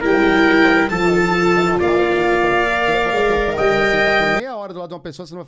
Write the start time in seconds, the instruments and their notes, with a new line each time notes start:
0.00 tuba G3, viola E4, trumpet A#4, violin G5
0.89 tuba F3, viola F4, trumpet A4, violin A5
1.79 tuba A#3, trumpet D5, violin F5
2.69 viola A#4
3.11 tuba G#3
3.56 tuba G3, trumpet D#5, violin G5